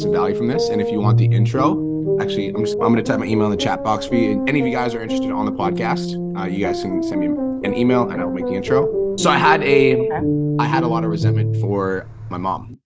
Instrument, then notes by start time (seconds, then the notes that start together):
tuba
0.00 G#3
0.52 A#3
1.01 A#2
1.54 D#3
2.04 G3
2.53 G#3
2.78 A#3
3.05 C4
3.30 G#3
3.58 C#4
4.09 C4
4.59 A#3
5.07 C4
5.60 F3
6.64 F4
6.88 E4
7.11 D4
7.36 C4
7.63 B3
7.87 G3
8.14 C4
8.39 B3
8.66 A3
8.92 G3
9.18 F3
9.43 G3
9.67 A3
10.18 D3
10.69 E3
11.20 A2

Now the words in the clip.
some value from this. And if you want the intro, actually, I'm just I'm going to type my email in the chat box for you. And any of you guys are interested on the podcast, uh, you guys can send me an email, and I'll make the intro. So I had a okay. I had a lot of resentment for my mom.